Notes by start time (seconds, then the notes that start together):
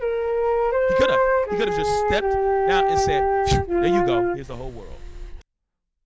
0.00 A#4
0.72 C5
1.46 G#4
2.19 G4
3.67 F4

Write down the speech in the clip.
He could have. He could have just stepped down and said, There you go. Here's the whole world.